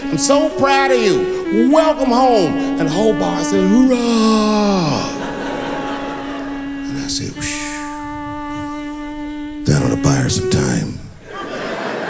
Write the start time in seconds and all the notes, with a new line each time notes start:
0.00 C#4
0.51 F#4
1.45 E4
1.71 D4
1.96 C#4
2.92 D4
3.91 C#4
7.35 D4
9.73 C#4
10.28 F#4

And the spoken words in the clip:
I'm so proud of you. Welcome home. And the whole bar said, hoorah. and I said, Whoosh. that ought to buy her some time.